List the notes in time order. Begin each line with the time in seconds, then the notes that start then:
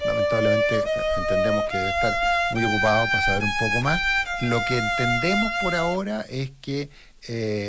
0.00 D5
0.85 D#5
1.69 F5
2.55 G5
3.40 G#5
3.85 G5
4.25 F5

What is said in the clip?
Lamentablemente eh, entendemos que debe estar muy ocupado para saber un poco más. Lo que entendemos por ahora es que